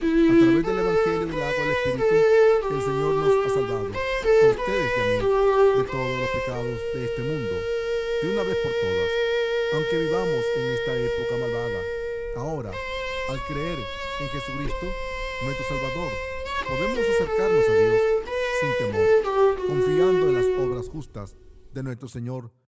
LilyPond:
\new Staff \with { instrumentName = "viola" } { \time 4/4 \tempo 4 = 92 e'4 a'4 b'4 a'4 | g'2 c''8 a'8 b'4 | g'4 c''4 ais'2~ | ais'1~ |
ais'2.~ ais'8 c''8~ | c''8 cis''2 c''4.~ | c''4~ c''16 cis''16 c''8 ais'8 a'4. | b'4 a'8 g'8 fis'2 | }